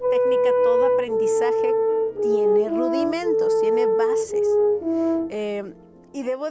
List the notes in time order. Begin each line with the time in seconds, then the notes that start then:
0.00 B4
1.08 A4
2.15 G#4
2.66 E4
3.22 A4
4.28 G#4
4.81 E4